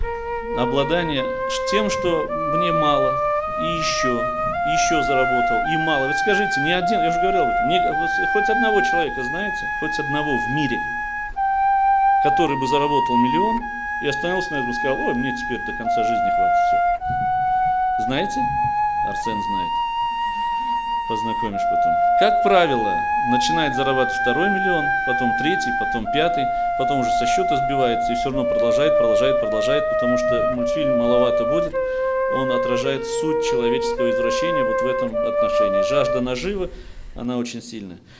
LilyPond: \new Staff \with { instrumentName = "flute" } { \time 4/4 \tempo 4 = 53 ais'4 c''4 d''4 dis''4 | f''4 g''4 f''4 g''4 | gis''2 g''4 ais''4 | gis''2 f''4 fis''4 |
gis''4 ais''2 f''4 | gis''4 g''2 f''4~ | f''4 d''4 dis''4 d''4 | c''4 ais'4 c''4 d''4 | }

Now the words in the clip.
обладания, тем, что мне мало, и еще, и еще заработал, и мало. Вот скажите, ни один, я уже говорил об этом, не, хоть одного человека знаете, хоть одного в мире, который бы заработал миллион и остановился на этом и сказал, ой, мне теперь до конца жизни хватит все. Знаете? Арсен знает. Познакомишь потом. Как правило, начинает зарабатывать второй миллион, потом третий, потом пятый, потом уже со счета сбивается и все равно продолжает, продолжает, продолжает, потому что мультфильм маловато будет, он отражает суть человеческого извращения вот в этом отношении. Жажда наживы, она очень сильная.